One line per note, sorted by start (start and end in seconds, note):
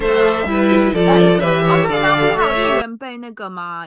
0.00 0.45 A3
0.00 0.46 A4
0.00 0.47 C5
0.00 0.94 E5
0.45 0.92 G3
0.45 0.94 E4
0.45 0.93 B4
0.93 1.40 F3
0.93 1.42 F4
0.93 1.40 A4
0.93 1.40 D5
1.40 1.88 E3
1.40 1.89 G4
1.40 1.64 B4
1.40 1.87 E5
1.64 1.88 C#5
1.88 2.33 D3
1.88 2.60 A4
1.88 2.36 D5
1.88 2.37 F5
2.33 2.80 A3
2.33 2.82 E5
2.40 2.82 C#5
2.61 2.82 G4